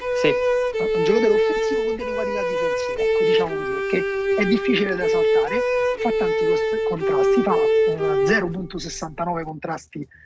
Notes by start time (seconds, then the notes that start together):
0.00 B4
0.72 A4
1.99 B4
2.96 A4
3.48 G4
5.00 A4
5.47 B4
5.97 A4
7.00 G4
7.49 A4
7.97 G4